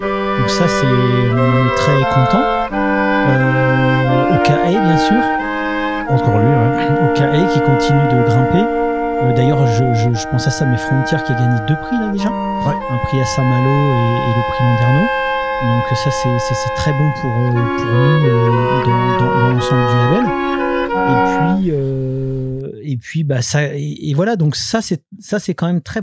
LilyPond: <<
  \new Staff \with { instrumentName = "flute" } { \time 4/4 \tempo 4 = 89 d''2 e''4 f''4 | g''2 f''4 g''4 | gis''4 f''2.~ | f''2. g''4~ |
g''2 ais''4 gis''4~ | gis''1~ | gis''2. ais''4~ | ais''4 gis''2 fis''4 | }
  \new Staff \with { instrumentName = "oboe" } { \time 4/4 b'2 c''2 | b'4 c''4. ais'4. | c''4 ais'2.~ | ais'1~ |
ais'2. c''4~ | c''1~ | c''2 cis''4. b'8 | cis''8 ais'8 dis''4 cis''8 b'8 ais'4 | }
  \new Staff \with { instrumentName = "clarinet" } { \time 4/4 g'2. a'4 | d'4 dis'4 f'4 dis'4~ | dis'4 d'2.~ | d'2. dis'4~ |
dis'1~ | dis'1~ | dis'2 f'4 fis'4~ | fis'2 f'4 cis'4 | }
  \new Staff \with { instrumentName = "bassoon" } { \time 4/4 g2 c'8 b8 a4 | g4 c'4 d'4 dis'4 | gis4 ais2.~ | ais2. dis'4~ |
dis'2 g4 gis4~ | gis1~ | gis2 cis'8 b8 ais8 gis8 | fis4 b4 cis'4 fis4 | }
>>